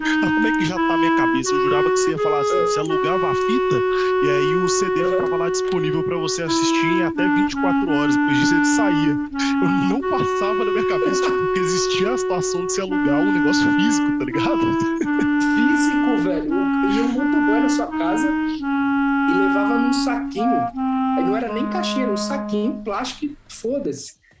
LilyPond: \new Staff \with { instrumentName = "clarinet" } { \time 4/4 \tempo 4 = 84 dis'4 e'4 fis'4 gis'4 | fis'1~ | fis'4 e'4 d'8 cis'8 d'4~ | d'4 cis'4 fis'2~ |
fis'2 d'2 | e'4 d'2 cis'4 | d'4 dis'4 cis'2~ | cis'8 ais8 c'4 gis2 | }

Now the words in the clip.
Como é que já tá a minha cabeça? Eu jurava que você ia falar assim: é. você alugava a fita e aí o CD uhum. ficava lá disponível para você assistir em até 24 horas. Depois disso ele saía. Eu não passava na minha cabeça tipo, que existia a situação de se alugar um negócio físico, tá ligado? Físico, velho. Ia um motoboy na sua casa e levava num saquinho. Aí não era nem caixinha, era um saquinho plástico, foda-se.